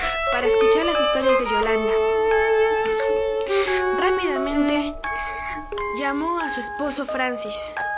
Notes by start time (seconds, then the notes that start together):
0.00 E5
0.43 A4
0.81 D5
1.21 C5
1.45 A#4
1.65 A4
3.47 G4
3.67 F#4
4.52 D4